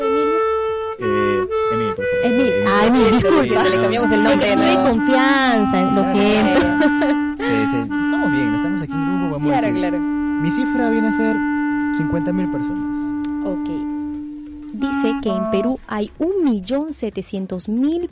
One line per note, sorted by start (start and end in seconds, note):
0.00 0.98 A4
0.98 1.47 F#4
1.47 1.96 A4
1.97 2.94 B4
2.94 3.19 A4
3.19 3.44 G4
3.45 3.94 F#4
3.98 4.44 D4
4.44 4.93 C4
4.93 5.39 D4
5.39 6.38 C4
6.40 7.37 D4
7.37 7.86 C#4
7.86 8.85 D4
8.86 9.34 C#4
9.34 14.75 D4
14.76 15.23 C#4
15.23 15.72 A3